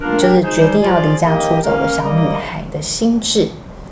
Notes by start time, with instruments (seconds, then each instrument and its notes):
0.00 bassoon A#3, clarinet D4 A#4, flute F4
0.20 flute G4
0.40 bassoon G#3, clarinet D#4 C5, flute G#4
0.59 bassoon G3
0.80 bassoon F3, clarinet F4 D5
1.21 bassoon D#3, clarinet A#3 D#5, flute G4
1.62 bassoon A#3, clarinet C#4 F5, flute A#4
2.01 bassoon G3, clarinet A#3 D#5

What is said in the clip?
就是决定要离家出走的小女孩的心智，